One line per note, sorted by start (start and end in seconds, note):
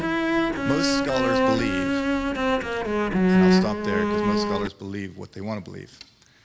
0.00 0.51 E4
0.56 1.07 C#4
1.07 1.58 C4
1.58 2.35 C#4
2.35 2.61 C4
2.62 2.85 A#3
2.85 3.11 G#3
3.13 3.62 F#3
3.62 4.65 G#3